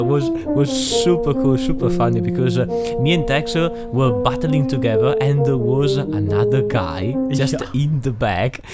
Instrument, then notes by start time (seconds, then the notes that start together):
tuba
0.00 F4
0.19 E4
0.45 D4
0.66 C4
0.90 A#3
1.33 C4
1.80 F3
2.67 A#3
4.04 B3
4.46 C4
4.91 A3
5.37 A#3
5.58 G#3
5.81 G3
6.04 D#3
6.27 G#3
6.71 C#4
7.12 C4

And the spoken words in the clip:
was was super cool, super funny because uh, me and Texo were battling together, and there was another guy just Yeah. in the back.